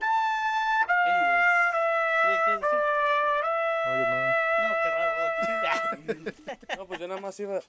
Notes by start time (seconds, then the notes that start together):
0.00 A5
0.88 F5
1.73 E5
2.61 D5
3.42 E5